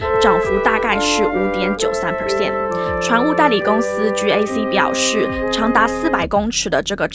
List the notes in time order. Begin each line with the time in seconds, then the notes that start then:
0.00 A3 A4 C5 E5
0.44 G4 B4
0.87 D4 F4 A4 F5
1.33 G4 B4
1.76 A3 A4 C5
1.83 E5
2.24 G3
2.69 F3 D5
3.57 G3 G4 B4
4.45 C4 C5 D#5
5.38 G#4